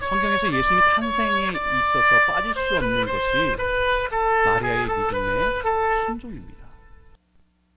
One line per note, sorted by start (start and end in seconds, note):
0.00 0.51 C#5
0.51 1.00 D5
1.00 1.52 C#5
1.53 2.55 D5
2.55 2.80 C5
2.80 3.06 B4
3.06 3.57 C5
3.58 4.09 B4
4.11 4.62 A4
4.62 4.87 G#4
4.87 5.12 A4
5.12 5.64 B4
5.64 6.15 A4